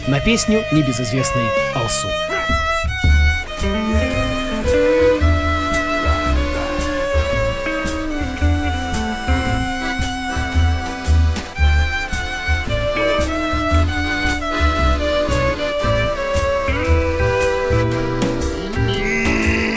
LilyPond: \new Staff \with { instrumentName = "violin" } { \time 4/4 \tempo 4 = 104 dis''2 cis''4 dis''4 | e''4 fis''4 dis''2 | b'4 e''2 cis''4~ | cis''2 fis''2~ |
fis''1 | g''4 fis''4 d''4 e''4 | fis''4 e''4 d''8 cis''8 d''4 | cis''4 b'2. | }